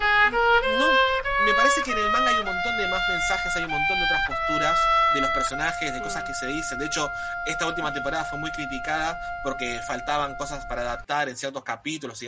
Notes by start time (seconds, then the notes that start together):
0.00 G#4
0.32 A#4
0.61 C5
1.24 C#5
1.88 D#5
2.45 F5
3.68 G5
4.30 E5
5.50 F5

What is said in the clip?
no, me parece que en el manga hay un montón de más mensajes, hay un montón de otras posturas de los personajes, de cosas Mm. que se dicen. De hecho, esta última temporada fue muy criticada porque faltaban cosas para adaptar en ciertos capítulos y